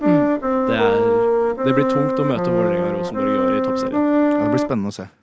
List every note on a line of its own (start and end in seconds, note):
0.00 0.39 D4
0.41 0.77 C4
0.77 1.55 A#3
1.56 2.34 C4
2.34 3.12 F3
3.13 3.90 C4
3.90 4.68 D4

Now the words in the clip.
Mm. Det, er, det blir tungt å møte Vålerenga og Rosenborg i år i toppserien. Ja, det blir spennende å se.